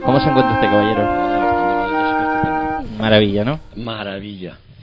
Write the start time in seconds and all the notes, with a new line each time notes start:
0.00 C4 D#4 C5 G5
0.93 D4 F4 F5
1.40 A#4
1.84 D#4
1.91 G5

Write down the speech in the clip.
¿Cómo se encuentra este caballero? Yo, estando al lado de Jessica, estupendo. Maravilla, ¿no? Maravilla.